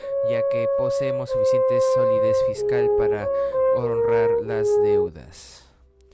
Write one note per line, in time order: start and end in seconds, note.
0.00 1.27 C#5
1.27 2.55 C5
2.55 3.19 G#4
3.19 3.51 C#5
3.51 3.80 C5
3.80 4.44 A#4
4.45 5.08 G#4